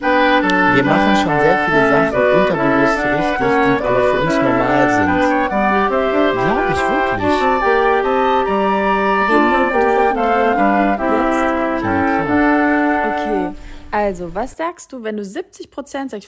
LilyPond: <<
  \new Staff \with { instrumentName = "flute" } { \time 4/4 \tempo 4 = 142 g''4 a''4 g''4 fis''4 | e''4 d''4 e''4 fis''4~ | fis''4 d''4 e''4 fis''4 | g''4 fis''4 e''4 g''4~ |
g''4 a''4 g''4 a''4 | ais''2 a''4 g''4 | f''2 e''2 | g''4 fis''2. | }
  \new Staff \with { instrumentName = "oboe" } { \time 4/4 b'4 a'4 b'4 a'4~ | a'4 b'4 a'4. b'8 | cis''4 b'4. a'4. | b'8 cis''8 d''4 c''4. b'8 |
c''4 d''2 dis''4 | d''1 | c''4 b'4 g'2 | a'1 | }
  \new Staff \with { instrumentName = "clarinet" } { \time 4/4 d'1 | cis'4 fis'4 e'4 d'4 | cis'4 fis'4 e'4 d'4~ | d'4 b8 g'2~ g'8~ |
g'4 fis'4 g'2~ | g'2 f'4 g'4 | a'4 d'4 e'2~ | e'4 d'2. | }
  \new Staff \with { instrumentName = "bassoon" } { \time 4/4 b4 fis4 g4 d4 | a4 b4 cis'4 d'4 | ais4 b4 cis'4 d'4 | b4 g4 c'8 d'8 e'8 f'8 |
e'4 d'8 c'8 ais4 c'4 | g2 d'8 c'8 ais4 | a4 g4 c'2 | cis'4 d'2. | }
>>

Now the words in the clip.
Wir machen schon sehr viele Sachen unterbewusst richtig, die aber für uns normal sind. Glaube ich wirklich. Reden wir über die Sachen, die wir machen? Jetzt? Ja, na klar. Okay. Also, was sagst du, wenn du 70 Prozent sagst?